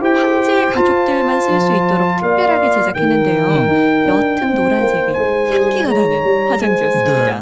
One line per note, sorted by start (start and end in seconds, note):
0.00 0.73 E4
0.00 0.74 G4
0.00 2.20 C5
0.00 0.75 G5
0.75 2.95 F4
0.75 1.48 F4
0.75 2.21 A5
1.48 2.21 F3
2.21 2.94 A#3
2.21 2.95 D5
2.21 2.94 F5
2.94 3.67 D#3
2.94 7.33 D#4
2.94 4.41 A#4
2.94 5.13 G5
3.67 4.03 D#4
4.05 4.41 D4
4.41 4.77 C4
4.41 5.86 C5
4.80 5.16 A#3
5.13 5.49 G#3
5.13 5.86 G#5
5.49 5.85 G3
5.85 6.22 G#3
5.85 6.60 C#5
5.85 6.61 A#5
6.23 6.59 G3
6.59 7.32 G#3
6.59 7.33 C5
6.59 7.33 G#5